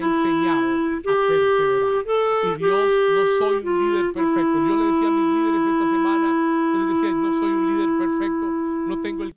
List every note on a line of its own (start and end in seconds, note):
0.00 1.02 E4
1.03 2.05 G4
2.05 2.57 A4
2.60 3.62 G4
3.62 4.13 F4
4.13 9.31 E4